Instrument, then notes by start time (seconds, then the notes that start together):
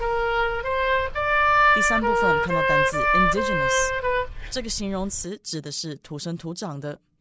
oboe
0.00 A#4
0.64 C5
1.14 D5
2.02 A#4
2.49 C5
2.92 D5
3.35 C5
4.02 B4